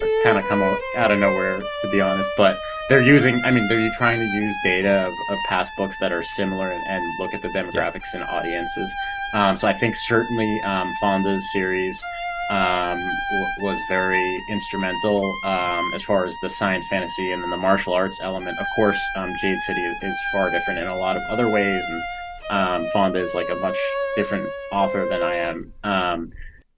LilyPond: \new Staff \with { instrumentName = "violin" } { \time 4/4 \tempo 4 = 75 a'8 b'8 c''4 d''4 dis''4 | f''4 g''8 gis''8 ais''4 a''4~ | a''2 g''2 | a''2. f''4 |
g''4 a''4 ais''4 c'''4 | ais''2. g''4 | gis''4 g''4 f''2 | dis''4 cis''2 c''4 | }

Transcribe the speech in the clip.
kind of come out of nowhere, to be honest. But they're using, I mean, they're trying to use data of, of past books that are similar and, and look at the demographics yeah. and audiences. Um, so I think certainly um, Fonda's series um, w- was very instrumental um, as far as the science fantasy and then the martial arts element. Of course, um, Jade City is far different in a lot of other ways, and um, Fonda is like a much different author than I am. Um,